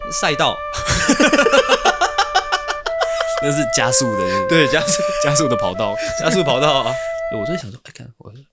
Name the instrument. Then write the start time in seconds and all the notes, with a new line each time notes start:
flute
0.00 D5
2.84 E5
3.79 C5
4.76 D5
5.72 E5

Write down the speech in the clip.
赛道。那是加速的，是对，加速 加速的跑道，加速跑道啊！我就想说，哎，看我